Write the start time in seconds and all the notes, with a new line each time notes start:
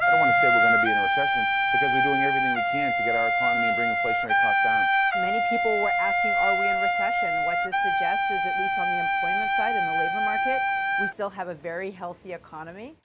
0.00 F5
0.85 G5
2.55 F5
4.28 G5
5.12 F5
7.71 G5